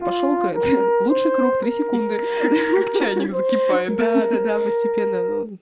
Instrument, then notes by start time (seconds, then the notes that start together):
horn
0.00 F4
0.54 A#4
1.09 C5
1.62 A#4
3.31 C5
3.86 A#4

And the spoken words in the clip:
пошел, лучший круг, три секунды. Как чайник закипает, Да, да, да, постепенно, ну,